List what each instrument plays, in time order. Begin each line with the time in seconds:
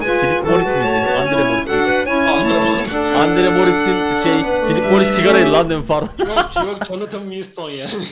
0.00 double bass G#3, saxophone F4, clarinet B4, violin G#5
0.42 double bass F#3, saxophone F#4, clarinet A4, violin A5
0.65 double bass G#3, clarinet B4
0.83 double bass A3, clarinet C#5
1.05 double bass B3
1.23 double bass C#4, saxophone E4, violin G#5
1.66 double bass D4, saxophone F#4, clarinet A4, violin F#5
1.86 clarinet B4
2.04 double bass C#4, saxophone E4, clarinet C#5, violin G#5
2.44 double bass A3, violin A5
2.87 saxophone D4, double bass D4, clarinet A4, violin F#5
4.22 double bass C#4
4.42 double bass B3, clarinet B4
4.61 double bass A3
4.82 double bass G3, violin E5
5.22 double bass A3, saxophone C#4, clarinet A4
5.42 clarinet G4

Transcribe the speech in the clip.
Philip Morris miydi? Andre Morris miydi? Andre Morris. Andre Morris'in şey Philip Morris sigaraydı lan demin pardon. yok yok Jonathan Winston yani.